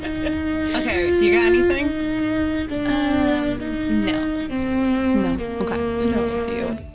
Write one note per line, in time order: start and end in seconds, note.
0.00 0.90 D#4
0.92 1.78 F4
1.78 2.67 D#4
2.69 3.59 D4
3.59 4.49 D#4
4.49 5.39 C4
5.39 6.73 A#3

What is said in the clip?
Okay. Do you got anything? Um, no. No. Okay. No, do you?